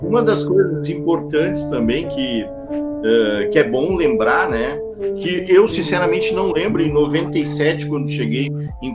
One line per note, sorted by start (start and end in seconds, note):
0.00 1.34 D3
1.34 2.01 D4
2.02 2.67 C#4
2.67 3.33 D4
3.34 3.98 G#3
3.98 4.98 A3
4.98 5.31 G3
5.34 5.67 F#3
5.68 5.83 E3
5.83 6.00 D3
6.00 6.67 A3
6.68 8.68 D3